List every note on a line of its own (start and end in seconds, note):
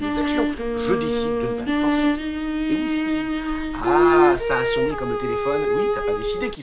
0.00 0.55 D4
0.58 1.66 A#3
1.66 2.17 D4
2.17 3.81 D#4
3.84 4.38 F4
4.39 4.90 A#4
4.90 6.54 G#4